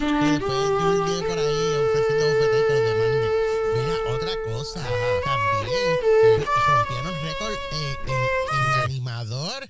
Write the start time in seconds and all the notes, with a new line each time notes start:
0.00 D4
0.40 G4
1.20 A4
4.84 B4
5.22 C#5
5.67 B4
6.01 A4
6.45 D5
6.83 C#5
8.08 C5
8.47 D#5